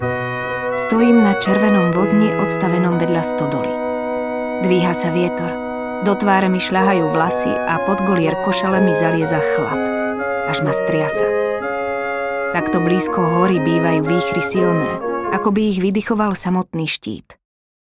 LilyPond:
<<
  \new Staff \with { instrumentName = "trumpet" } { \time 4/4 \tempo 4 = 124 dis''4. e''8 fis''4 dis''4 | e''2 fis''2~ | fis''1~ | fis''2 ais''4 gis''4~ |
gis''4 ais''4 gis''4 fis''4~ | fis''4 f''4 dis''2 | f''2 dis''4 cis''4 | dis''4 f''4 dis''4 cis''4 | }
  \new Staff \with { instrumentName = "horn" } { \time 4/4 b'2 cis''4 b'4~ | b'1~ | b'1~ | b'2 cis''4 dis''4 |
cis''2 c''4 cis''4 | dis''4 cis''2 c''4 | cis''2 ais'2 | gis'2~ gis'8 fis'8 f'4 | }
  \new Staff \with { instrumentName = "trombone" } { \time 4/4 fis'1 | gis'2 dis'2~ | dis'1~ | dis'2 fis'2 |
f'4 fis'8 f'8 dis'4 ais'4 | gis'2 ais'4 gis'4~ | gis'2 fis'4 f'4 | dis'4 cis'4 c'4 cis'8 f'8 | }
  \new Staff \with { instrumentName = "tuba" } { \time 4/4 b,4 b4 ais4 b4 | e2 b2~ | b1~ | b2 ais4 b4 |
cis'4 fis4 gis4 ais4 | c'4 cis'4 fis4 gis4 | cis'2 dis'4 ais4 | c'4 cis'4 gis4 ais8 gis8 | }
>>